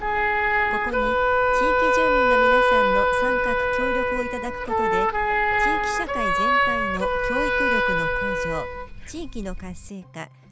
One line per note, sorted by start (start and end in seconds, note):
0.00 0.92 G#4
0.92 4.67 B4
4.68 5.13 A4
5.13 6.06 G#4
6.07 7.00 C#5
7.00 8.87 B4